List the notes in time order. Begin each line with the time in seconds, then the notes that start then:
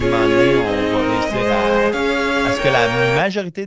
0.00 C#4 F4 G#4 C#5
0.64 C4 D#4 D#5
0.97 A#4
1.29 G#3 G#4 C5
1.92 C#4 C#5 F5
2.58 A#3 A#4 G5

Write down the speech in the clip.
moment donné, on va réussir à, ce que la majorité